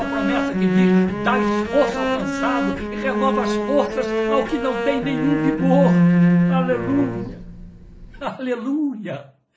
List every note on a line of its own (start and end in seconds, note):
0.00 0.52 C#4
0.52 1.08 F#3
1.09 1.65 G#3
1.65 1.92 A#3
1.92 2.20 C4
2.20 2.76 C#4
2.78 3.90 G#3
3.90 4.46 A3
4.47 5.02 A#3
5.02 5.58 D#3
5.58 6.70 F3
6.70 7.26 A#2